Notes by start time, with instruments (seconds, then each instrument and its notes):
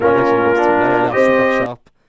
0.00 tuba A#3, trombone C#4, horn F4, trumpet A#4
0.56 trombone D4
1.10 tuba C4, trombone G4, horn C5, trumpet D#5